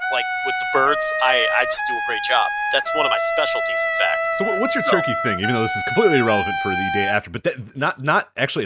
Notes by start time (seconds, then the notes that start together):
0.00 F#5
0.87 D#5
1.76 G#5
2.85 E5
5.42 F#5
6.27 G5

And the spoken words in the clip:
Like with the birds, I I just do a great job. That's one of my specialties, in fact. So what's your So- turkey thing? Even though this is completely irrelevant for the day after, but that not not actually